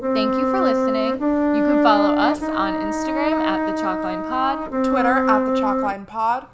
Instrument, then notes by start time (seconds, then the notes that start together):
bassoon
0.00 C4
1.19 D4
2.40 D#4
4.70 C4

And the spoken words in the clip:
Thank you for listening. You can follow us on Instagram at the Chalkline Pod, Twitter at the Chalkline Pod.